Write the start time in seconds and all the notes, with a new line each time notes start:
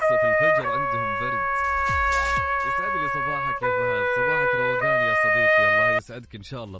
0.00 D#5
0.63 C#5
3.61 B4
4.81 D#5